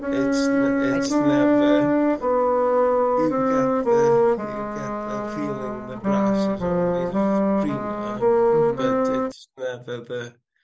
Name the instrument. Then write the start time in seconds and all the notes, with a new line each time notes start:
bassoon
0.00 C#4
1.09 D4
2.20 B3
3.29 C4
3.84 A#3
4.36 G#3
6.02 G3
6.59 F3
7.12 G3
7.66 G#3
8.19 A#3
8.75 C4